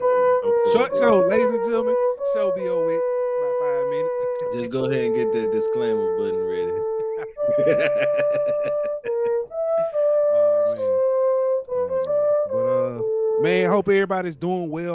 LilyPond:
\new Staff \with { instrumentName = "horn" } { \time 4/4 \tempo 4 = 139 b'4 ais'4 cis''4 b'8 ais'8 | b'4 cis''4 b'2~ | b'2. a'4~ | a'1~ |
a'4 d''2.~ | d''4 ais'4 e''4 d''4~ | d''4 c''2 b'8 c''8 | d''4 c''4 a'2 | }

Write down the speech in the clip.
so I'm, I'm feeling Short good. show, ladies and gentlemen. Show be over with about five minutes. Just go ahead and get that disclaimer button ready. Oh man. Oh man. But uh man, hope everybody's doing well.